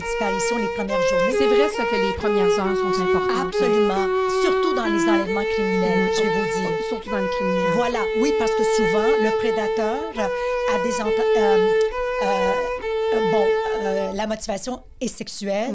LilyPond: \new Staff \with { instrumentName = "violin" } { \time 4/4 \tempo 4 = 136 ais'2 c''4 gis'4 | ais'4 gis'4 fis'2 | gis'4 fis'2 e'4 | a'1 |
b'2 a'2~ | a'2. b'4~ | b'4 a'2 b'4~ | b'4 a'2. | }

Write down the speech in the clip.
disparition, les premières journées. C'est vrai, ça, que les premières heures sont importantes. hein? Absolument. Surtout dans les enlèvements criminels, Oui. je vais vous dire. Oh, Surtout dans les criminels. Voilà, oui, parce que souvent, le prédateur a des... euh, euh, euh, bon, euh, la motivation est sexuelle.